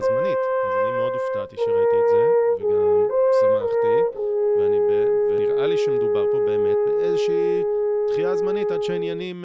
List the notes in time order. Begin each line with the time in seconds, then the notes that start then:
0.00 C5
1.57 A#4
2.60 G#4
3.09 C5
3.60 A#4
4.15 G#4